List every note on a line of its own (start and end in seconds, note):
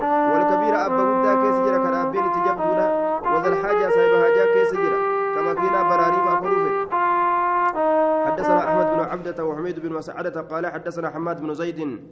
0.00 0.86 D4
0.86 2.15 C4
2.15 2.57 F4
2.57 3.22 D#4
3.24 3.43 F4
3.43 3.65 G4
3.68 3.87 G#4
3.87 4.73 A#4
4.73 5.56 G4
5.56 6.43 F4
6.44 6.87 G4
6.91 7.74 F4
7.74 8.39 D#4
8.42 8.63 D4
8.63 9.06 D#4